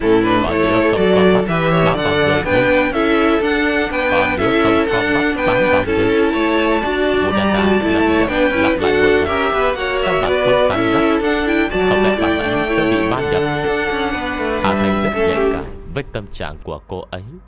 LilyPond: <<
  \new Staff \with { instrumentName = "violin" } { \time 4/4 \tempo 4 = 123 a'8 b'8 cis''4 d''4 e''4 | fis''4 g''4 e''4 fis''4 | g''4 e''4 fis''4 g''4 | a''2. ais''8 a''8~ |
a''4 g''4 fis''4 e''4 | fis''8 e''8 d''4 e''4 fis''8 g''8 | a''4 g''2 fis''4~ | fis''2 e''2 | }
  \new Staff \with { instrumentName = "violin" } { \time 4/4 e'4 a'2 b'8 cis''8 | d''4 b'4 a'2 | b'4 a'2 b'4 | a'4 cis''4 d''2~ |
d''8 cis''8 b'4 a'4 ais'8 b'8 | cis''4 b'4 a'2 | d''2 cis''4 a'4~ | a'4 b'2 a'8 g'8 | }
  \new Staff \with { instrumentName = "viola" } { \time 4/4 cis'8 d'8 e'4 fis'4 g'4 | a'4 d'4 e'4 d'4~ | d'4 e'4 d'2 | e'2 fis'4 g'8 fis'8 |
e'4 d'8 e'8 fis'4 g'4 | fis'2 e'4 d'8 e'8 | fis'4 e'8 d'8 e'4 d'4~ | d'2. cis'4 | }
  \new Staff \with { instrumentName = "cello" } { \time 4/4 a,4 a4 fis4 e4 | d4 b4 cis'4 d'4 | b4 cis'4 d'4 b4 | cis'4 a4 d'4 g4 |
a4 b8 cis'8 d'4 cis'8 b8 | ais4 b4 cis'4 d'4 | fis8 g8 a2 d4 | d'8 cis'8 b8 a8 g4 a4 | }
>>